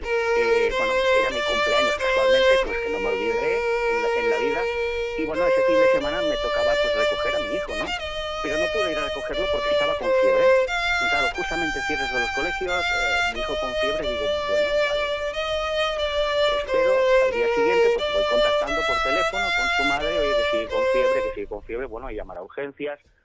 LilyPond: \new Staff \with { instrumentName = "violin" } { \time 4/4 \tempo 4 = 90 ais'4 c''4 d''4 c''4 | ais'1 | c''4 d''2~ d''8 dis''16 f''16 | dis''2 d''4 c''4 |
f''4 g''2 f''4 | dis''4 d''2 dis''4 | d''4 c''4 ais'4 d''4 | e''4 f''4 d''4 c''4 | }